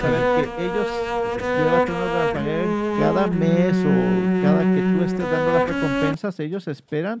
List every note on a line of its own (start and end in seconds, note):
0.00 0.44 B3
0.44 1.39 A#3
1.39 1.87 B3
1.87 2.35 A#3
2.36 3.31 G#3
3.31 5.20 F#3
5.20 5.68 B3
5.68 6.14 C#4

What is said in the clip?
saber que ellos Sí, sí, sí. llueva, trueno, relampagueen cada mes o cada que tú estés dando las recompensas, ellos esperan